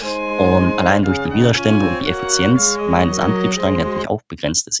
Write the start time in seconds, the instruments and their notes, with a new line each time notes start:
0.00 cello G#3, horn D#4, saxophone C5, oboe G#5
1.02 cello C#3, horn C#4, saxophone G#4, oboe F5
1.30 horn D#4, oboe F#5
1.52 cello C#4, horn F4, saxophone C#5, oboe G#5
1.80 cello C4
2.04 cello A#3, horn F#4, oboe F#5
2.55 cello G#3, horn G#4, oboe F5
2.78 oboe D#5
3.07 cello F#3, horn A#4
3.54 cello G#3, horn G#4, saxophone C5
3.83 horn F#4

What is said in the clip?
Und allein durch die Widerstände und die Effizienz meines Antriebsstrangs, der natürlich auch begrenzt ist,